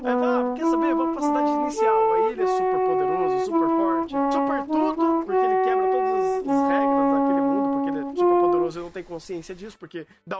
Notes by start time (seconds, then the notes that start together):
0.00 B3
0.58 E4
1.16 D4
1.73 A4
2.34 F#4
3.47 E4
4.07 C#4
4.66 D#4
4.95 E4
5.25 F#4
6.41 C#4
8.13 F4